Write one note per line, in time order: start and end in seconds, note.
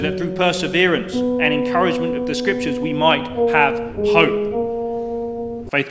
0.00 1.12 F#3
1.12 3.34 B3
3.34 3.91 A#3
3.96 4.51 G#3
4.51 5.64 A#3